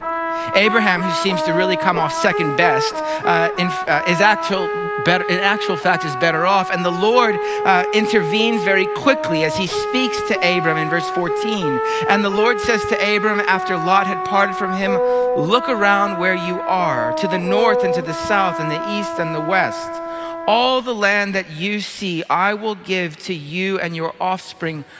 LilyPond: \new Staff \with { instrumentName = "trombone" } { \time 4/4 \tempo 4 = 93 e'4 fis'8 e'8 dis'4 e'8 gis'8 | a'8 dis'8 gis'8 fis'8 e'4 gis'4~ | gis'4 fis'2 gis'4~ | gis'2 dis'4 gis'4 |
fis'4. gis'8 a'4 gis'4~ | gis'4 fis'2 b4 | e'2 dis'4 b4 | e'1 | }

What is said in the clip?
Abraham, who seems to really come off second best, uh, in, uh, is actual better, in actual fact is better off. And the Lord uh, intervenes very quickly as he speaks to Abram in verse 14. And the Lord says to Abram after Lot had parted from him, Look around where you are, to the north and to the south and the east and the west. All the land that you see, I will give to you and your offspring